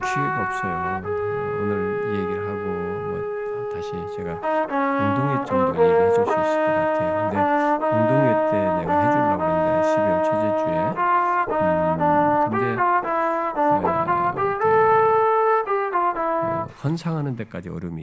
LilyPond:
\new Staff \with { instrumentName = "trombone" } { \time 4/4 \tempo 4 = 115 fis'2 gis'2~ | gis'1~ | gis'8 dis'8 cis'4. c'8 ais4 | dis'2 d'4 dis'4~ |
dis'4 d'4 dis'2~ | dis'4 f'4 dis'4 d'4 | g'8 f'8 e'4 d'8 e'8 f'8 g'8 | a'2 g'8 f'8 e'4 | }